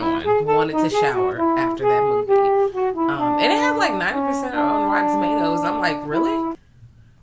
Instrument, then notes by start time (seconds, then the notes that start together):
saxophone
0.00 E4
0.23 G#4
0.44 A4
0.70 D#4
0.90 G#4
1.11 F#4
1.34 E4
1.79 G#4
2.24 G4
2.71 F#4
2.93 E4
3.16 D4
4.06 C#4
4.51 D4
6.09 E4